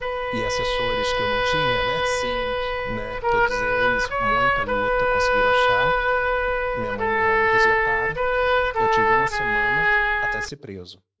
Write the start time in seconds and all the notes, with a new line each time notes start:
0.00 B4
3.22 A#4
3.49 B4
4.10 C#5
4.67 B4
6.98 A4
8.15 B4
8.74 A4
9.30 G#4